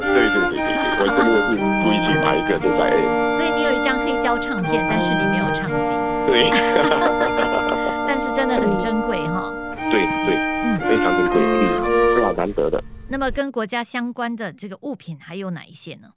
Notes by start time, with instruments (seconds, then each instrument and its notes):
0.00 double bass D4, saxophone G4, violin A#4, oboe F5
0.31 saxophone F4
0.52 saxophone D#4, double bass D#4, oboe G5
1.04 double bass A#3, saxophone D4, oboe F5
1.29 double bass G#3
1.55 double bass G3, saxophone D#4, oboe G5
1.80 double bass F3
2.10 double bass D#3
2.58 double bass A#3, saxophone D4, oboe F5
4.62 double bass D#3, saxophone D#4, oboe G5
4.92 double bass F3
5.16 double bass G3
5.42 double bass D#3
5.66 double bass A#3, saxophone D4, oboe F5
9.76 double bass D#4, saxophone D#4, oboe G5
10.79 double bass D4, saxophone F4, oboe F5
11.29 double bass A3, violin C5, oboe D#5
11.82 double bass A#3, violin A#4, oboe D5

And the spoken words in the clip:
对对对对对，我真的有去 故意去买一个，现在哎，所以你有一张黑胶唱片，但是你没有唱机，对，但是真的很珍贵哈。对对，嗯，非常珍贵，嗯，好。非常难得的。那么跟国家相关的这个物品还有哪一些呢？